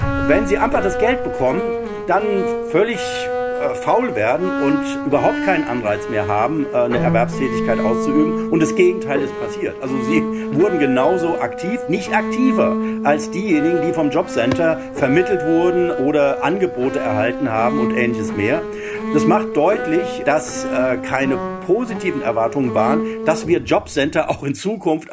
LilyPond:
\new Staff \with { instrumentName = "double bass" } { \time 4/4 \tempo 4 = 82 cis'4 b4 ais8 gis8 ais4 | b2 cis'4 d'4 | gis4. e8 a2~ | a8 gis4 a4 b4.~ |
b8 a2 b4 c'8~ | c'8 b2~ b8 c'4 | a4 gis4 a4 b4 | c'4 fis4 gis4 a4 | }